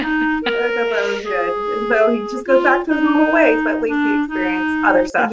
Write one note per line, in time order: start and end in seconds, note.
0.01 0.41 D#4
0.41 1.22 A#4
1.22 2.45 G#4
2.45 2.86 F4
2.86 3.86 D#4
3.86 4.27 D4
4.27 5.09 D#4